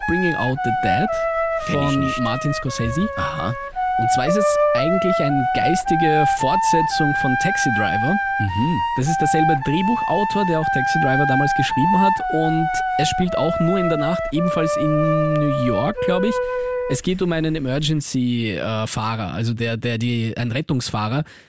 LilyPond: \new Staff \with { instrumentName = "flute" } { \time 4/4 \tempo 4 = 113 gis''4 fis''4 e''4 dis''4~ | dis''4 cis''2 fis''4 | d''4 e''4 fis''4 g''4 | a''4 g''2. |
ais''4 g''4 a''2 | g''2 a''4 fis''4~ | fis''4 e''2 d''4~ | d''2 b'2 | }